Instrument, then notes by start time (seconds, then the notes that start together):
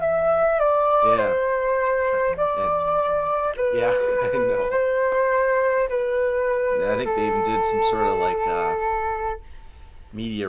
flute
0.00 E5
0.59 D5
1.18 C5
2.36 D5
3.56 B4
4.71 C5
5.89 B4
7.05 A4